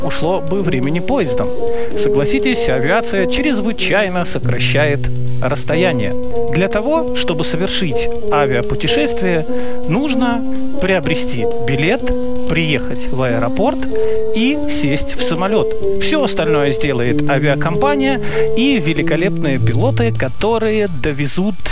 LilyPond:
\new Staff \with { instrumentName = "tuba" } { \time 4/4 \tempo 4 = 95 cis'4 fis4 b8 ais8 gis4 | ais4 b4 fis4 b,4~ | b,4 b4 ais4 b4~ | b8 ais8 gis4 ais4 b4 |
c'4 cis'8 b8 ais4 b4~ | b4 c'4 a4 d'8 cis'8 | b8 a8 g4 a4 d4 | gis4 a4 e4 a,4 | }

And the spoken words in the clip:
ушло бы времени поездом. Согласитесь, авиация чрезвычайно сокращает расстояние. Для того, чтобы совершить авиапутешествие, нужно приобрести билет, приехать в аэропорт и сесть в самолет. Все остальное сделает авиакомпания и великолепные пилоты, которые довезут